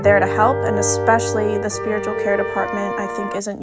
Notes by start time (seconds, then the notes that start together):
0.00 G2 A#3 D4 G4
1.69 G3 G4 A#4 D5
2.12 A3
2.53 A#3 F4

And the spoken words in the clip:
there to help, and especially the spiritual care department, I think, isn't